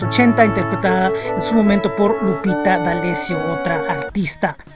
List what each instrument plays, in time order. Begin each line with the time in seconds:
0.00 tuba A2, trombone C#4, horn E4, trumpet A4
0.83 tuba A3, horn A4, trumpet E5
1.21 tuba B3, trombone D4
1.64 tuba C#4, trombone E4
2.04 tuba A3, trombone C#4
2.46 trombone D4, tuba D4, trumpet F#5
2.88 tuba C#4
3.27 tuba B3, trombone C#4, horn C#5
3.72 tuba A#3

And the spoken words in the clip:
80, interpretada en su momento por Lupita D'Alessio, otra artista